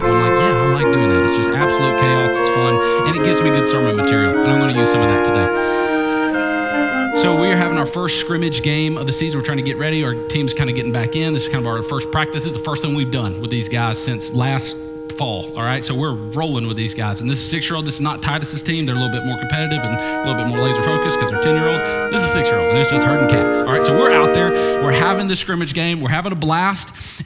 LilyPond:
<<
  \new Staff \with { instrumentName = "trumpet" } { \time 4/4 \tempo 4 = 76 c''4 ais'4 c''4 cis''4 | dis''4 f''8 fis''8 gis''4 g''4 | f''2 g''2~ | g''1~ |
g''1~ | g''1 | fis''2 gis''4 fis''4 | f''2 dis''2 | }
  \new Staff \with { instrumentName = "clarinet" } { \time 4/4 a'4 f'4 c''4. ais'8 | gis'2 ais'2 | c''4 ais'2.~ | ais'1~ |
ais'1~ | ais'1~ | ais'2 gis'4 ais'4~ | ais'4. gis'8 g'2 | }
  \new Staff \with { instrumentName = "saxophone" } { \time 4/4 f'4 cis'4 f'2 | dis'4 cis'8 dis'8 f'4. dis'8~ | dis'8 d'16 c'16 d'4 dis'2~ | dis'1~ |
dis'1~ | dis'1~ | dis'1~ | dis'4 d'4 ais2 | }
  \new Staff \with { instrumentName = "bassoon" } { \time 4/4 f4 ais4 a4 ais4 | c'4 cis'4 d'4 dis'4 | gis4 ais4 dis2~ | dis1~ |
dis1~ | dis1~ | dis4 dis'4 b4 ais8 gis8 | ais4 ais,4 dis2 | }
>>